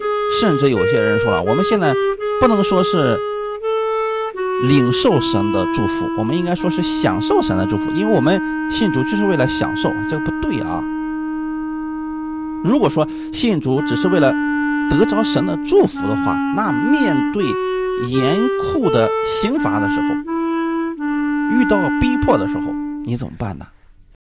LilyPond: \new Staff \with { instrumentName = "clarinet" } { \time 4/4 \tempo 4 = 83 gis'4 ais'4 gis'8 g'8 gis'4~ | gis'4 a'4 fis'4 e'4~ | e'4 dis'2.~ | dis'1~ |
dis'2. d'4~ | d'2 cis'4 d'4 | fis'4 g'4 a'4 d'4 | e'4 d'2. | }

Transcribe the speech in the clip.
甚至有些人说了，我们现在不能说是。领受神的祝福，我们应该说是享受神的祝福，因为我们信主就是为了享受啊，这个不对啊。如果说信主只是为了得着神的祝福的话，那面对严酷的刑罚的时候，遇到逼迫的时候，你怎么办呢？